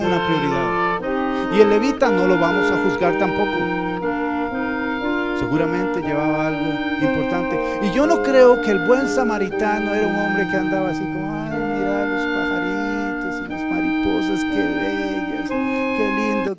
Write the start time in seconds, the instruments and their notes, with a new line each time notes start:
0.00 tuba F3, clarinet F4, saxophone A4, oboe C5
0.50 oboe D5
0.98 tuba C4, clarinet D#4, saxophone G4, oboe D#5
1.46 saxophone A4
1.99 tuba A#3, clarinet D4, saxophone A#4, oboe F5
2.48 tuba G#3
2.99 tuba G3, clarinet D#4, oboe G5
3.52 tuba F3
4.00 tuba A#3, clarinet D4, oboe F5
4.50 tuba C4, clarinet D#4
5.00 tuba D4, clarinet F4
5.50 tuba A#3, clarinet D4
6.01 clarinet D#4, tuba D#4, oboe G5
6.50 tuba D4
7.00 tuba C4, saxophone C5
7.49 tuba A#3
8.01 tuba G#3, oboe F5
8.49 tuba A#3, clarinet D4, saxophone A#4
9.00 tuba G#3
9.49 tuba G3, clarinet D#4, oboe G5
10.00 tuba F3
10.50 tuba D#3
11.48 tuba A#3, clarinet D4, oboe F5
13.47 clarinet D#4, tuba D#4, oboe G5
14.49 tuba D4
15.48 tuba C4, saxophone C5, oboe G#5